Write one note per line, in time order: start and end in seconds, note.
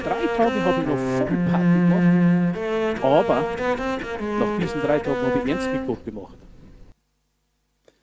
0.00 0.42 A#3
0.44 0.84 C4
0.84 1.26 C3
1.29 2.54 F3
2.54 2.96 A3
2.97 3.58 A#3
3.58 3.78 B3
3.78 3.99 C4
4.02 4.19 A#3
4.19 4.61 G#3
4.63 5.04 A#3
5.04 5.46 B3
5.47 5.89 C4